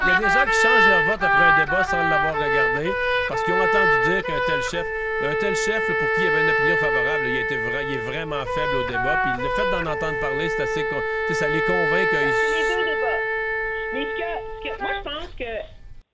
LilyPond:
\new Staff \with { instrumentName = "oboe" } { \time 4/4 \tempo 4 = 128 fis'8 g'8 a'4. g'4 fis'8 | g'4 a'4 b'4 a'4~ | a'4 b'4 a'2~ | a'1~ |
a'2 b'4 fis'4 | b'4 a'2.~ | a'1~ | a'2.~ a'8 g'8 | }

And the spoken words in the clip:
Il y a des gens qui changent leur vote après un débat sans l'avoir regardé parce qu'ils ont entendu dire qu'un tel chef, un tel chef là, pour qui il y avait une opinion favorable, il, été vra- il est vraiment faible au débat. Puis le fait d'en entendre parler, c'est assez, con- tu sais, ça les convainc C'est les deux débats. Mais ce que, ce que moi, je pense que,